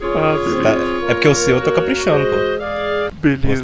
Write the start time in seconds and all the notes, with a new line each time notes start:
0.00 C#4 F4 G#4 C#5
0.51 C4
1.01 A#3 A#4
1.57 F#4
2.05 G#3 C5 D#5
2.58 G#4 D5 F5